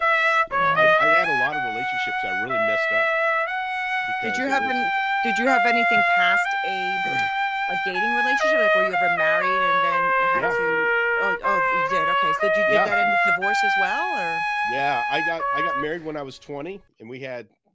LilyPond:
\new Staff \with { instrumentName = "trumpet" } { \time 4/4 \tempo 4 = 121 e''4 cis''8 dis''8 e''8 gis''8 fis''4~ | fis''4 e''2 fis''4~ | fis''4 g''2 f''4~ | f''4 g''2. |
gis''4 dis''4 f''8 dis''8 cis''4 | c''4 ais'2 c''4 | cis''4 dis''4 f''4 g''4 | gis''2. cis''4 | }